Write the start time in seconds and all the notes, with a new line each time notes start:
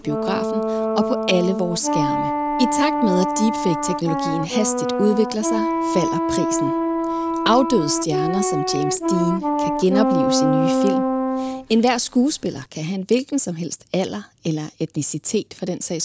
0.00 A3
1.80 D4
4.01 C#4
4.47 B3
5.37 E4
8.06 F#4
8.97 E4
9.39 D4
9.86 C4